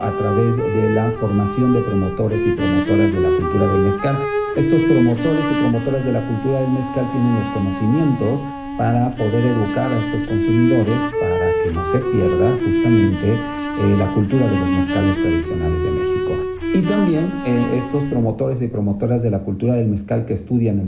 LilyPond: \new Staff \with { instrumentName = "viola" } { \time 4/4 \tempo 4 = 105 g'4 a'4 g'2 | f'8 d'8 e'8 fis'8 g'4 gis'4 | e'4 d'4 cis'2~ | cis'1 |
d'2 e'4 d'8 a'8~ | a'8 g'8 fis'4 e'4 d'4~ | d'4 cis'4 d'8 e'8 fis'4~ | fis'4 e'8 d'8 cis'2 | }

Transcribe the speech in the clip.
a través de la formación de promotores y promotoras de la cultura del mezcal. Estos promotores y promotoras de la cultura del mezcal tienen los conocimientos para poder educar a estos consumidores para que no se pierda justamente eh, la cultura de los mezcales tradicionales de México. Y también eh, estos promotores y promotoras de la cultura del mezcal que estudian el